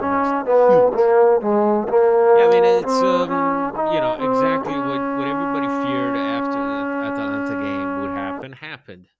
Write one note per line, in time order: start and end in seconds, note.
0.00 0.45 C#4
0.45 0.92 B3
0.94 1.40 A#3
1.40 1.87 G#3
1.88 2.82 A#3
2.83 3.26 C4
3.26 3.73 C#4
3.75 4.18 D#4
4.18 4.64 C4
4.67 8.42 C#4